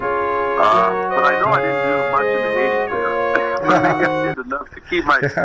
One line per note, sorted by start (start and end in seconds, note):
0.00 0.71 C#4
0.00 0.71 F4
0.00 0.71 G#4
0.00 1.10 C#5
0.71 1.43 F#3
0.71 1.44 F#4
0.71 1.08 A#4
1.08 1.45 C5
1.08 1.45 D#5
1.44 2.16 C#3
1.44 2.53 G#4
1.44 2.17 C#5
1.44 2.18 F5
2.16 2.89 G#3
2.16 2.89 C5
2.16 2.87 D#5
2.54 2.89 F#4
2.87 3.60 A#3
2.87 3.61 F4
2.87 3.59 C#5
2.87 3.97 C#5
3.60 4.32 D#3
3.60 4.34 F#4
3.60 4.34 F#5
3.97 4.33 C5